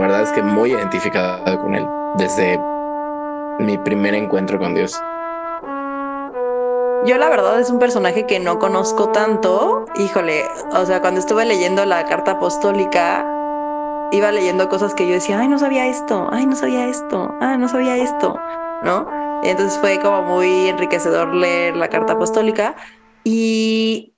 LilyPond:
\new Staff \with { instrumentName = "trombone" } { \time 4/4 \tempo 4 = 85 d'4 e'4 d'2~ | d'2. e'4 | cis'4 b2. | a2 e'4 d'4~ |
d'1~ | d'1~ | d'4 e'8 d'8 e'4 d'4~ | d'2 cis'4 a4 | }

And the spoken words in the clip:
verdad es que muy identificado con él desde mi primer encuentro con Dios. Yo la verdad es un personaje que no conozco tanto. Híjole, o sea, cuando estuve leyendo la carta apostólica, iba leyendo cosas que yo decía, ay, no sabía esto, ay, no sabía esto, ah, no sabía esto, ¿no? Entonces fue como muy enriquecedor leer la carta apostólica. Y